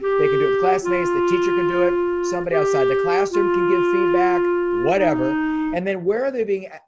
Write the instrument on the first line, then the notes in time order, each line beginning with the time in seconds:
clarinet
0.00 G4
0.82 F4
2.50 G4
3.30 F4
4.94 D#4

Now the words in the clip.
They can do it with classmates. The teacher can do it. Somebody outside the classroom can give feedback, whatever. And then where are they being